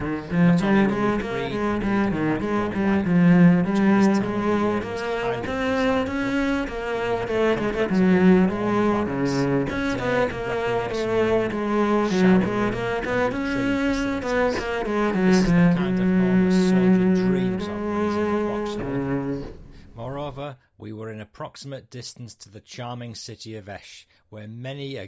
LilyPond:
\new Staff \with { instrumentName = "cello" } { \time 4/4 \tempo 4 = 99 dis8 f8 g8 gis8 ais8 gis8 g8 dis8 | gis8 g8 f4 g4 gis4 | ais4 c'4 cis'4 ais4 | a8 gis16 a16 fis4 gis4 cis4 |
cis'8 b8 ais4 a4 gis4 | fis8 gis8 ais8 b8 cis'4. b8 | ais8 gis8 fis8 f8 fis2~ | fis4 gis2 cis4 | }